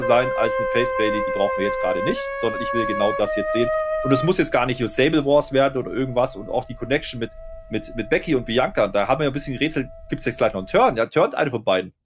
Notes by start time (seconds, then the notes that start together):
0.00 C5
2.14 C#5
3.22 D#5
4.29 E5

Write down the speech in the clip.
sein als eine Face Bailey, die brauchen wir jetzt gerade nicht, sondern ich will genau das jetzt sehen. Und es muss jetzt gar nicht nur Stable Wars werden oder irgendwas und auch die Connection mit, mit, mit Becky und Bianca, da haben wir ja ein bisschen gerätselt, gibt es jetzt gleich noch einen Turn? Ja, turnt eine von beiden.